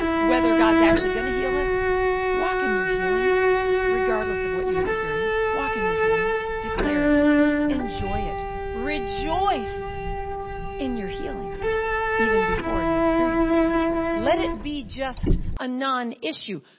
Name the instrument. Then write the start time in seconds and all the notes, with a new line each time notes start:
cello
0.00 E4
0.97 F#4
4.85 A4
6.83 D4
7.79 G4
11.62 A4
12.59 E4